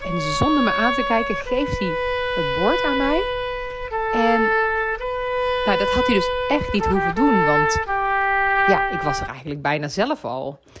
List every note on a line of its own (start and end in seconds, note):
0.00 1.43 C#5
1.45 3.91 B4
3.91 4.98 A4
4.99 6.78 B4
6.79 6.94 A4
6.94 7.11 G4
7.16 7.86 A4
7.86 9.29 G4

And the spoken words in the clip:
En zonder me aan te kijken geeft hij het bord aan mij. En nou, dat had hij dus echt niet hoeven doen, want ja, ik was er eigenlijk bijna zelf al.